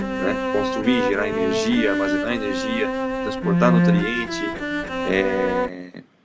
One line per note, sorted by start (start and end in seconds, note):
0.00 0.84 C4
0.84 1.13 B3
1.14 1.71 A3
1.75 2.28 D4
2.28 3.42 C4
3.42 3.99 F3
4.00 4.27 F4
4.27 4.56 E4
4.59 4.87 D4
4.87 5.13 C4
5.13 5.69 B3